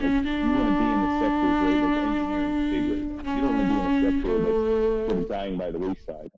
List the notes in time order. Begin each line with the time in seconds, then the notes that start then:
0.00 C#4
0.24 D4
3.24 C#4
4.26 A3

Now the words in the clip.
Like, you want to be in the sectors, right? Like, engineering's big right now. You don't want to be in a sector that's sort of dying by the wayside.